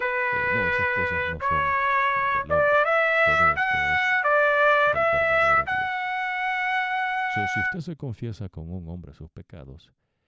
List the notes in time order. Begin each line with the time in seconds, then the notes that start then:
0.00 B4
1.40 C#5
2.49 D5
2.84 E5
3.56 F#5
4.23 D5
4.94 E5
5.66 F#5